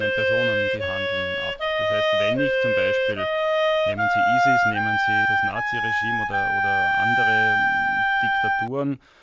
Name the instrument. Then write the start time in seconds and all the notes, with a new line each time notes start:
clarinet
0.00 C5
0.79 C#5
1.59 D#5
2.35 C5
3.16 D#5
3.97 F5
4.73 G5
5.53 G#5
6.31 G5